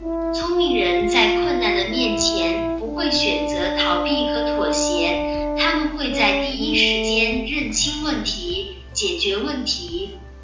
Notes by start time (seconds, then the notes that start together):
0.00 E4
0.47 F4
1.87 E4
2.85 D4
6.05 C#4
6.56 A3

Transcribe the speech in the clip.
聪明人在困难的面前不会选择逃避和妥协，他们会在第一时间认清问题，解决问题。